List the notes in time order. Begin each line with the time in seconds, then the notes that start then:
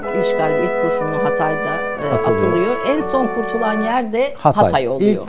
0.00 G#3 B3 B4 E5
0.99 D5
1.98 A3 E4 A4 C#5
2.97 F#3 F#4 D5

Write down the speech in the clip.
ilk işgal ve ilk kurşunu Hatay'da e, atılıyor. En son kurtulan yer de Hatay, Hatay oluyor.